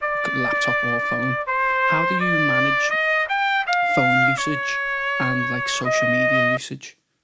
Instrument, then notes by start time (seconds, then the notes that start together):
trumpet
0.01 D5
1.46 C5
2.20 D5
2.89 D#5
3.28 G5
3.66 F5
4.37 C#5
5.84 D#5